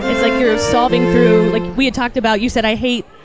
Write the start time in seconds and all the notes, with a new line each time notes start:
0.00 A3 C4 C5 F5
0.43 A#3 D4 A#4 D5
0.67 D#4
0.88 F3 F4 A4 C5